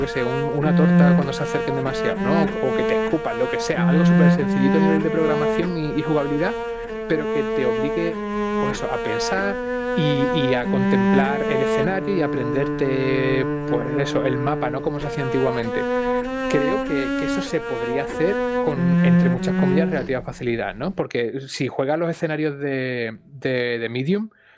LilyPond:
\new Staff \with { instrumentName = "cello" } { \time 4/4 \tempo 4 = 96 ais4 f4 ais4 a8 g8 | a4 ais4 f4 g4 | a4 ais2 a4~ | a4 gis4 ais4 b4~ |
b4 g4 a4 d4~ | d1 | ais4 b4 c'4 cis'4 | ais4 b4 f4 fis4 | }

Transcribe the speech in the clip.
qué sé, una torta cuando se acerquen demasiado, ¿no? O, que te escupan, lo que sea, algo súper sencillito a nivel de programación y, y jugabilidad, pero que te obligue pues eso, a pensar y, a contemplar el escenario y aprenderte, pues eso, el mapa, ¿no? Como se hacía antiguamente. creo que, eso se podría hacer con, entre muchas comillas, relativa facilidad, ¿no? Porque si juegas los escenarios de, de, Medium,